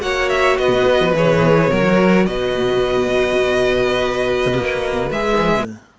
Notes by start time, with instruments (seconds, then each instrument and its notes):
0.00 cello A#3, viola F#4, violin C#5 F#5
0.29 violin E5
0.57 cello B3, violin B4 D#5
1.13 cello E3, viola G#4, violin C#5
1.69 cello F#3, viola F#4, violin A#4
2.26 cello B2, violin B4 D#5
4.54 cello A#3
5.10 cello G#3, viola G#4, violin E5